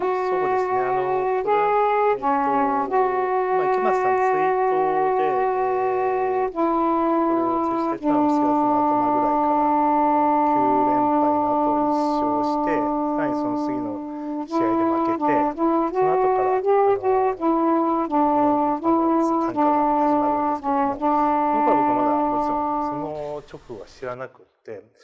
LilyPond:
\new Staff \with { instrumentName = "saxophone" } { \time 4/4 \tempo 4 = 83 fis'2 gis'4 cis'4 | fis'1~ | fis'4 e'2 d'4~ | d'1~ |
d'1 | e'4 d'8 e'8 fis'4 g'8 fis'8 | e'4 d'4 e'4 d'4~ | d'8 cis'8 d'2. | }